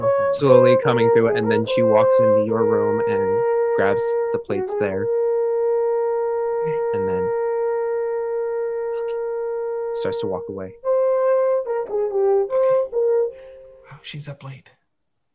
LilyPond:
\new Staff \with { instrumentName = "horn" } { \time 4/4 \tempo 4 = 144 cis''4 c''4 ais'4 gis'8 ais'8 | c''2 ais'2~ | ais'2~ ais'8. fis'8 gis'8 ais'16~ | ais'1~ |
ais'1~ | ais'1~ | ais'2 c''2 | ais'8 gis'8 g'4 c''4 ais'4 | }